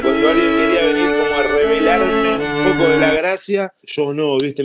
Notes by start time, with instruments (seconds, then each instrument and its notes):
0.00 cello C#4, viola E4, violin A4 E5
0.79 viola D4, cello D4, violin F#5
1.61 cello A3, viola C#4, violin E5
2.36 cello D3, viola D4, violin F#5
2.76 viola C#4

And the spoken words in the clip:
Cuando alguien quería venir como a revelarme un poco de la gracia, yo no, ¿viste?